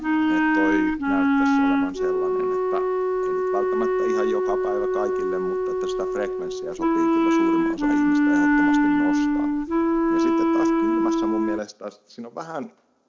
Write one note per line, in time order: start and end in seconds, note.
0.00 0.97 D#4
0.98 1.91 C#4
1.91 6.75 F#4
6.78 7.75 E4
7.77 9.67 D4
9.67 11.59 E4